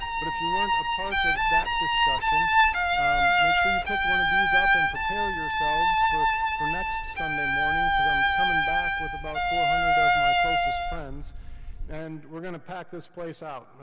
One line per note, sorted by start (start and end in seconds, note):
0.00 1.10 A#5
1.11 1.36 G5
1.36 1.63 A5
1.64 2.19 A#5
2.21 2.73 A5
2.73 3.84 F5
3.86 4.94 G5
4.94 7.14 A5
7.16 9.34 G5
9.34 10.99 F5